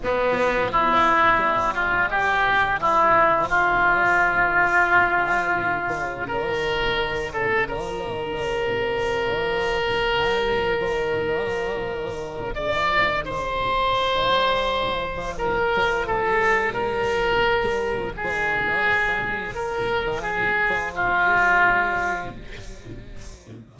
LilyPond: \new Staff \with { instrumentName = "oboe" } { \time 4/4 \tempo 4 = 86 b4 e'4. f'8 g'4 | e'4 f'2.~ | f'4 ais'4. a'8 ais'4~ | ais'1~ |
ais'2 d''4 c''4~ | c''2 ais'4 a'4 | ais'2 gis'2 | ais'4 gis'4 f'2 | }